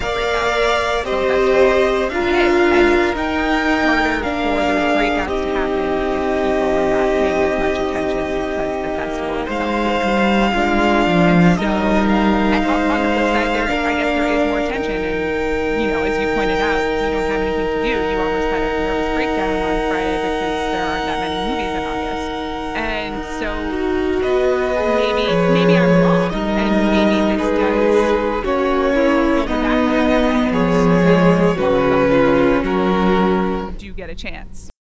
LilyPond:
<<
  \new Staff \with { instrumentName = "violin" } { \time 4/4 \tempo 4 = 57 f''4 dis''4 f''4 g''4 | f''4 dis''2.~ | dis''4 f''2 dis''8 f''8~ | f''2 g''2~ |
g''4 fis''2.~ | fis''2. dis''4 | cis''4 dis''4 b'4 cis''4 | dis''4 cis''4 b'4 ais'4 | }
  \new Staff \with { instrumentName = "violin" } { \time 4/4 d''4 c''4 ais'2~ | ais'8 gis'8 g'2.~ | g'4 c''4 f'4 ais'4 | c''4 ais'2.~ |
ais'1~ | ais'2. b'4~ | b'4 ais'4 gis'4 fis'8 e'8 | dis'4 gis'4 fis'8 f'8 fis'4 | }
  \new Staff \with { instrumentName = "viola" } { \time 4/4 ais'4 g'4 f'4 dis'4 | d'4 dis'2.~ | dis'2 d'4 dis'4~ | dis'4 d'4 dis'2~ |
dis'1~ | dis'2~ dis'8 fis'4 gis'8~ | gis'4 dis'2 cis'4 | b4. gis8 cis'2 | }
  \new Staff \with { instrumentName = "cello" } { \time 4/4 ais4 c'4 d'4 dis'4 | ais4 c'2.~ | c'8 ais8 gis8 g8 gis8 f8 g4 | gis4 ais4 dis2~ |
dis1~ | dis2 dis'4 b4 | f4 g4 gis4 ais4 | b4 f4 cis4 fis4 | }
>>